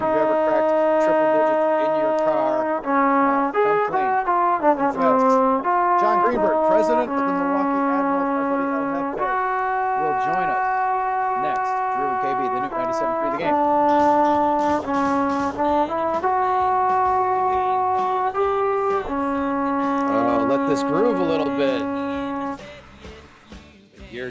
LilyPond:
\new Staff \with { instrumentName = "trombone" } { \time 4/4 \tempo 4 = 85 dis'1 | cis'4 gis'8 fis'8 f'8 d'16 cis'16 c'4 | f'4 dis'4 cis'2~ | cis'4 fis'2.~ |
fis'2 e'4 d'4~ | d'4 cis'4 d'8 e'8 fis'4~ | fis'2 g'4 cis'4~ | cis'1 | }